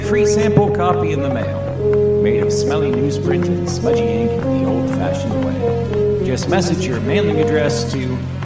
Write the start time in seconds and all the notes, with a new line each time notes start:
0.03 G#3
1.15 C#4
1.77 G#3
3.23 F3
3.82 A#3
4.41 C4
5.01 C#4
5.31 C4
5.59 A#3
5.89 G#3
6.17 F#3
6.47 F3
6.76 F#3
7.04 G#3
7.33 A#3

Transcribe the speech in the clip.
free sample copy in the mail, made of smelly newsprint and smudgy ink the old fashioned way. Just message your mailing address to